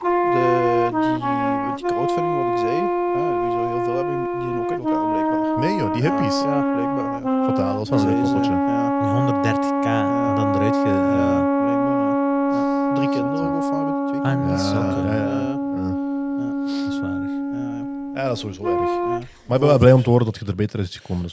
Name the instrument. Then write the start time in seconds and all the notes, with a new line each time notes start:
saxophone
0.02 F4
0.90 D#4
1.18 C#4
1.79 F4
4.80 D#4
6.00 C#4
7.20 C4
7.81 C#4
18.60 F4